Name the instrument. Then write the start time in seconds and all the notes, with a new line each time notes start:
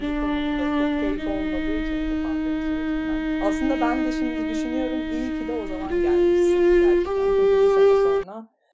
viola
0.00 D4
1.17 D#4
5.89 F4
7.05 G4